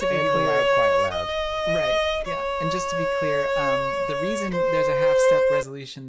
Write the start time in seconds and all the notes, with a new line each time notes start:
0.00 C#5
1.11 D#5
2.24 C#5
4.52 C5